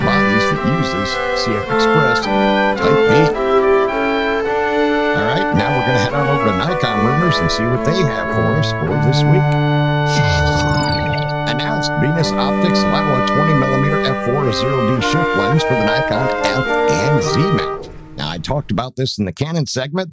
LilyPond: <<
  \new Staff \with { instrumentName = "oboe" } { \time 4/4 \tempo 4 = 108 d''4 e''2 f''4 | g''4 f''4 e''8 d''8 g''4 | fis''2 g''4 fis''8 e''8 | d''2 cis''2 |
fis''1~ | fis''2 d''2~ | d''2 dis''4 f''4 | g''4 f''2 dis''4 | }
  \new Staff \with { instrumentName = "viola" } { \time 4/4 b'4 c''2. | b'4 a'4 g'4 a'4~ | a'2 b'4 cis''4 | b'2 a'2~ |
a'1~ | a'2 b'2~ | b'2 c''4 ais'4~ | ais'4 c''4 ais'2 | }
  \new Staff \with { instrumentName = "trombone" } { \time 4/4 g'2. a'4 | d'4 c'8 d'8 e'2 | d'2. cis'4 | fis'4 e'2. |
d'1~ | d'1~ | d'4 g'2 f'4 | dis'4. d'16 c'16 d'4 g'4 | }
  \new Staff \with { instrumentName = "double bass" } { \time 4/4 g4 c'4 b4 a4 | g4 a8 b8 c'4 cis'4 | d'2 b4 ais4 | b8 a8 gis4 a4 a,4 |
d1~ | d2 g2~ | g2 c'4 d'4 | dis'4 gis4 ais4 dis4 | }
>>